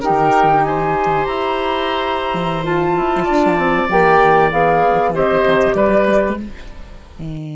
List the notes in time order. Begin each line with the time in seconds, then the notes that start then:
0.00 D#4 G4 A#4 G5
0.64 C5 G#5
1.25 E4 A#5
2.63 F4 A5
2.96 E4
3.24 D4 D5
3.57 C4
3.89 A#3 G4 G5
4.51 B3 G#4 F5
5.13 C4 G4 C5 D#5
5.43 C3
5.74 G3 B4 D5